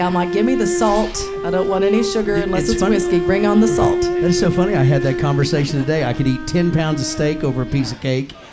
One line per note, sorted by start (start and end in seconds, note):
0.00 1.13 F4
1.13 2.24 G4
2.24 5.63 F4
5.68 7.94 D#4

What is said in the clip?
I'm like, give me the salt. I don't want any sugar unless it's it's, whiskey. Bring on the salt. That is so funny. I had that conversation today. I could eat ten pounds of steak over a piece of cake